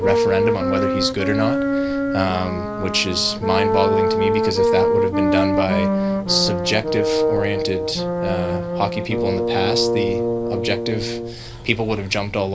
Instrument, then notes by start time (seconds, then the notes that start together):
bassoon
0.00 A#3
0.57 C4
1.17 C#4
2.28 G#3
3.40 A3
4.54 A#3
5.10 D4
5.67 G3
6.25 F3
6.81 D#3
7.94 F3
9.07 A#2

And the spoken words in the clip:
referendum on whether he's good or not, um, which is mind-boggling to me because if that would have been done by subjective-oriented uh, hockey people in the past, the objective people would have jumped all